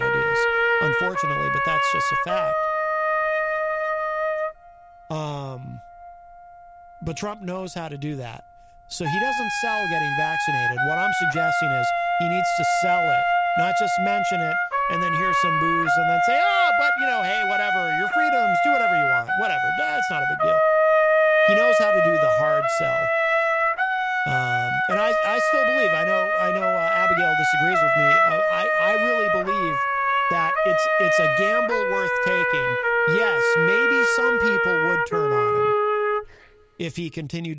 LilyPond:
\new Staff \with { instrumentName = "trumpet" } { \time 4/4 \tempo 4 = 53 ais'4 cis''4 dis''2 | f''1 | gis''4. fis''8 f''2~ | f''4 cis''4 f''4 fis''4 |
f''4 fis''4 dis''2 | e''4 fis''4 dis''4. e''8 | fis''8 e''8 dis''4 cis''4 dis''4 | b'4 ais'2 gis'4 | }